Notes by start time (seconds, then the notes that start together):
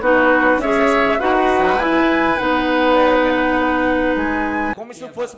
0.00 B3 D#4 F#4 B4
0.57 C#4 G#4 C#5 E5
1.19 D#4 F#4 B4 F#5
1.78 E4 G#5
2.37 B3 D#4 F#5
4.15 G#3 G#5